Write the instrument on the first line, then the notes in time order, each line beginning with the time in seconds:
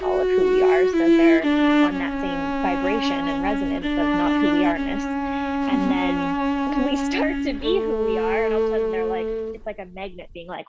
viola
0.00 F#4
0.93 E4
1.43 D4
1.90 C#4
3.83 D4
4.75 C#4
7.63 A3